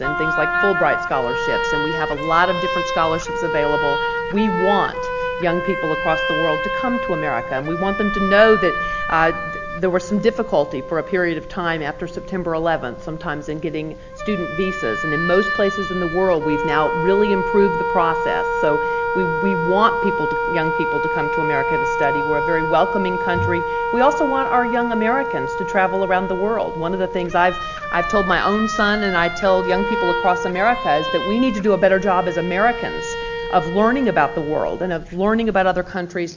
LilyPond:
\new Staff \with { instrumentName = "oboe" } { \time 4/4 \tempo 4 = 55 f'4 ais'4 c''4 ais'4 | a'8 b'8 c''2 d''4~ | d''4 c''2.~ | c''4 d''2 ais'4~ |
ais'1~ | ais'1~ | ais'4 dis''8 d''8 dis''8 f''8 ais'4 | c''4 ais'2. | }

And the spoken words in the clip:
and things like Fulbright scholarships. And we have a lot of different scholarships available. We want young people across the world to come to America. And we want them to know that uh, there was some difficulty for a period of time after September 11th, sometimes in getting student visas. And in most places in the world, we've now really improved the process. So we, we want people to, young people to come to America to study. We're a very welcoming country. We also want our young Americans to travel around the world. One of the things I've, I've told my own son and I tell young people across America is that we need to do a better job as Americans of learning about the world and of learning about other countries,